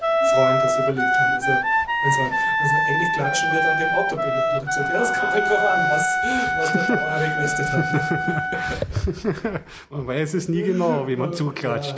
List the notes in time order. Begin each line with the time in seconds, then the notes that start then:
0.00 E5
0.96 F#5
1.40 G5
1.62 A5
1.86 A#5
2.30 A5
3.22 G5
4.15 E5
4.65 F#5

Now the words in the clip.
freuen, dass sie überlebt haben. Also sie also eigentlich klatschen wir dann dem Autopilot. Hat er gesagt, ja, es kommt halt drauf an, was, was der Dauer requestet hat. man weiß es nie genau, wie man zuklatscht.